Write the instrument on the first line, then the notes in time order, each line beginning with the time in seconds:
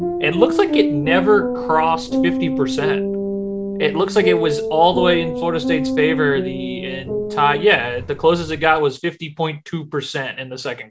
tuba
0.00 F4
0.33 E4
0.68 D4
1.05 C4
1.38 B3
2.10 C4
2.79 G3
4.19 A3
4.93 B3
5.62 C4
6.34 F#3
7.07 G#3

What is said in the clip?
It looks like it never crossed 50% it looks like it was all the way in Florida State's favor. The entire yeah, the closest it got was fifty point two percent in the second